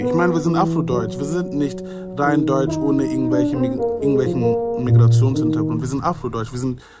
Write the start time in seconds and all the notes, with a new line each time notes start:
0.00 B3
0.44 E3
0.89 F#3
2.22 D#3
2.67 D#4
3.31 D4
3.54 C4
3.78 A#3
3.99 G#3
4.24 F3
4.41 A#3
4.86 A#2
5.33 D#3